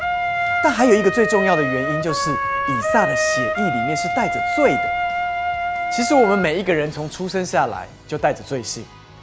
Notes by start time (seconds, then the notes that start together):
0.00 F5
0.76 D#5
2.07 C#5
2.81 D#5
3.54 F5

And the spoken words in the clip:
但还有一个最重要的原因，就是以撒的血液里面是带着罪的。其实我们每一个人从出生下来就带着罪性，